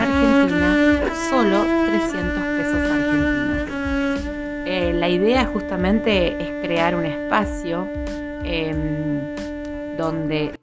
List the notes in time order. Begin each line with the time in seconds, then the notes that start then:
0.00 C#4
0.49 D4
1.08 E4
2.09 D4
3.68 C#4
4.21 D4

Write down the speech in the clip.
Argentina solo 300 pesos argentinos. Eh, la idea justamente es crear un espacio em, donde